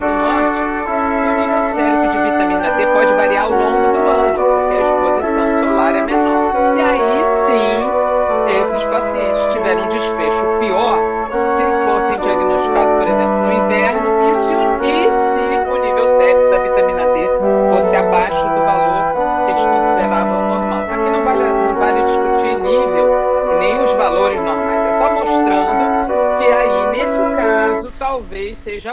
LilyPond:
<<
  \new Staff \with { instrumentName = "flute" } { \time 4/4 \tempo 4 = 69 d''4 e''4 fis''4 g''4 | fis''8 e''8 d''4 e''4 fis''4 | e''4 d''4 e''8 d''8 cis''4~ | cis''4 fis''4 d''4 e''4~ |
e''4 fis''4 dis''2 | e''4 g''4 fis''4 e''4~ | e''4 fis''4 d''2 | e''4 fis''4 d''4 e''4 | }
  \new Staff \with { instrumentName = "flute" } { \time 4/4 a'2. b'4 | fis'2 e'4 a'8 b'8 | cis''4 b'2 a'4~ | a'4 cis''4 fis'4 b'4 |
a'8 g'8 fis'2. | g'8 a'8 b'2. | a'8 g'8 fis'2 b'4 | a'2 b'4. a'8 | }
  \new Staff \with { instrumentName = "trombone" } { \time 4/4 fis'4 e'4 d'2 | cis'4 b8 d'8 a'8 g'8 fis'4~ | fis'2 e'2~ | e'4 cis'4 d'2 |
cis'2 b2~ | b4 e'4 d'2 | cis'2 b4 fis'4 | e'4 d'8 e'8 fis'4 e'4 | }
  \new Staff \with { instrumentName = "bassoon" } { \time 4/4 d'4 cis'4 d'4 b4 | ais4 b4 cis'4 d'8 cis'8 | ais4 b8 a8 gis4 a4~ | a4 ais4 b8 a8 g4 |
a4 ais4 b2 | g8 fis8 e4 b8 a8 g4 | a4 ais4 b2 | cis'4 d'8 cis'8 b4 cis'4 | }
>>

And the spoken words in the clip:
do Norte, o nível sérico de vitamina D pode variar ao longo do ano, porque a exposição solar é menor. E aí sim, esses pacientes tiveram um desfecho pior se fossem diagnosticados, por exemplo, no inverno, e se, o, e se o nível sérico da vitamina D fosse abaixo do valor que eles consideravam normal. Aqui não vale, não vale discutir nível e nem os valores normais, é só mostrando que aí, nesse caso, talvez seja